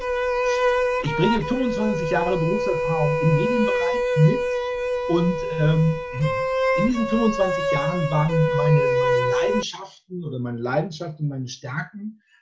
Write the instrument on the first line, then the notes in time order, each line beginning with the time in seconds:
violin
0.00 B4
1.05 A#4
1.41 B4
6.21 C5
6.93 C#5
8.28 B4